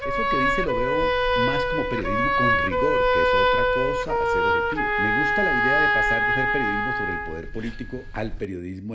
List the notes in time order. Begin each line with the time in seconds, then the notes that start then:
0.00 C#5
0.67 B4
2.03 C#5
2.71 B4
4.08 A#4
4.75 G#4